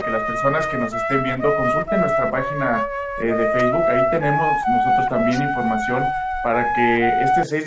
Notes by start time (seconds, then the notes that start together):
0.00 D#5
0.91 E5
1.38 D#5
1.86 E5
2.34 C#5
3.27 D#5
3.71 E5
4.20 G#5
4.63 F#5
5.11 E5
5.32 F#5
6.51 G#5
6.99 F#5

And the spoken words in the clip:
que las personas que nos estén viendo consulten nuestra página eh, de Facebook. Ahí tenemos nosotros también información para que este 6